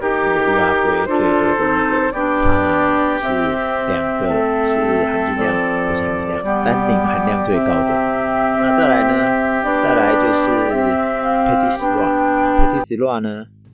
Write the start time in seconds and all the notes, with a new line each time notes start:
0.00 D#4 G4 A#4
1.05 D4 F4 A4 C5
1.56 C4 D#4
2.11 B3 D4 G4 D5
3.21 C4 E5
4.27 A3 A4
5.36 F3 D5
6.42 G3 B3 G4
7.48 C3 C4 E5
8.56 C4
9.62 B3 D4 D5
10.69 C4 E5
11.23 F5
11.78 B3 D4 G5